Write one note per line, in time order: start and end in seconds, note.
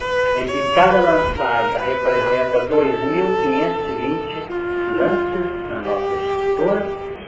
0.00 0.45 B4
0.47 0.89 C#5
0.89 1.34 B4
1.36 1.78 A#4
1.78 2.68 B4
2.71 4.48 A4
4.48 5.82 F4
5.82 7.16 G4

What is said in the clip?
em que cada lançada representa 2.520 lances na nossa estrutura,